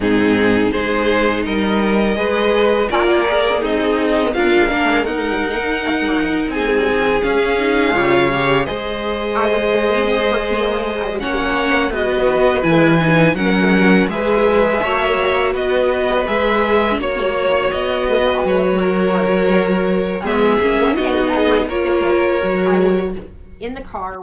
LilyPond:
<<
  \new Staff \with { instrumentName = "violin" } { \time 4/4 \tempo 4 = 83 gis'4 c''4 dis''2 | d''4 dis''4 f''4 fis''4~ | fis''4 gis''4 f''2 | dis''2.~ dis''8 fis''8~ |
fis''8 dis''4 gis''4 fis''4 e''8~ | e''4. dis''4 e''4 cis''8~ | cis''8 dis''4 cis''2~ cis''8 | e''4 dis''4 cis''2 | }
  \new Staff \with { instrumentName = "violin" } { \time 4/4 dis'4 gis'4 ais'4 b'4 | ais'4 dis'4 ais'2~ | ais'4 gis'2 cis''4 | c''2.~ c''8 cis''8~ |
cis''8 b'2 ais'4 b'8~ | b'8 cis''4 b'2 cis''8~ | cis''4 b'4 ais'2 | gis'4 fis'8 gis'8 ais'2 | }
  \new Staff \with { instrumentName = "viola" } { \time 4/4 c'4 dis'2 gis'4 | f'8 gis'4. f'8 d'8 dis'4~ | dis'2 cis'8 dis'8 f'8 g'8 | gis'2.~ gis'8 cis'8~ |
cis'8 fis'4 e'8 dis'8 cis'4 gis'8~ | gis'8 fis'2 gis'4 fis'8~ | fis'1 | b8 cis'8 dis'4 f'4 fis'4 | }
  \new Staff \with { instrumentName = "cello" } { \time 4/4 gis,4 gis4 g4 gis4 | ais4 c'4 d'8 ais8 dis'4~ | dis'4 c'4 cis'4 cis4 | gis2.~ gis8 ais8~ |
ais8 b4 e4 fis4 gis8~ | gis8 ais4 b4 gis4 ais8~ | ais8 b4 fis2~ fis8 | gis8 ais8 b4 ais4 fis4 | }
>>